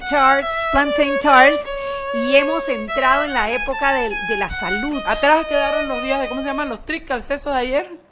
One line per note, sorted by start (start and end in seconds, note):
0.00 0.41 F#5
0.41 0.82 E5
0.83 1.03 D5
1.03 1.22 C#5
1.22 1.63 D5
1.65 2.87 C#5
2.87 3.27 E5
3.27 3.47 F#5
3.49 3.69 G#5
3.72 4.10 A5
4.10 4.49 G#5
4.49 4.90 F#5
4.92 6.77 D#5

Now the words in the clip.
tarts, plantain tarts, y hemos entrado en la época de, de la salud. Atrás quedaron los días de, ¿cómo se llaman? Los trickles esos de ayer.